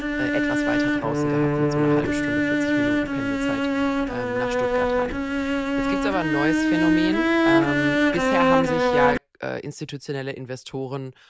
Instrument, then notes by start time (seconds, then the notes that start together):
cello
0.00 D4
1.02 D3
2.06 D4
3.06 C#4
4.07 B3
5.11 C#4
6.11 D#4
7.12 E4
7.64 D4
8.16 C4
8.64 B3